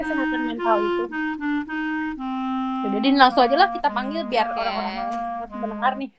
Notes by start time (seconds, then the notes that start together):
0.00 D#4
0.56 F4
1.09 D#4
1.38 D4
1.65 D#4
2.16 C4
3.28 A#3
3.84 G#3
4.36 A#3
4.67 G#3
4.93 A#3
5.47 G#3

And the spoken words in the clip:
kesehatan mental Hmm. itu Yaudah, Din, langsung aja lah kita panggil biar Oke. orang-orang langsung mendengar nih.